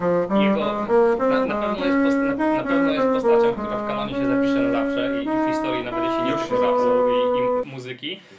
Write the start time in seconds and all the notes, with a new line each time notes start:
0.00 F3
0.28 G3
0.59 G#3
0.87 A#3
1.18 C4
1.47 G#3
1.77 C#4
2.37 D#4
2.63 C#4
2.95 C4
3.22 A#3
3.56 G#3
4.09 C#4
5.25 D#4
5.90 E4
6.48 B3